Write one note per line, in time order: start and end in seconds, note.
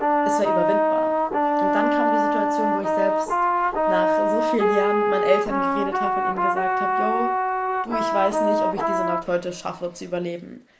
0.00 0.43 D4
0.43 1.31 D#4
1.33 2.83 D4
2.83 3.27 D#4
3.29 3.73 F4
3.75 4.59 D#4
4.59 5.46 G#4
5.48 5.92 C#4
5.92 6.35 F#4
6.36 6.56 F4
6.56 7.87 F#4
7.91 8.31 E4
8.31 8.75 D#4
8.80 9.24 E4